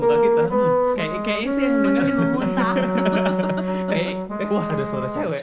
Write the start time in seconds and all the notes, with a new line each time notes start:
0.00 A#3
0.49 B3
0.95 G#3
1.43 C#4
2.40 F#3
4.28 G#3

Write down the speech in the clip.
muka kita, hmm. Kayak kayaknya sih yang denger Makin mau muntah. kayak Eh, wah ada suara cewek.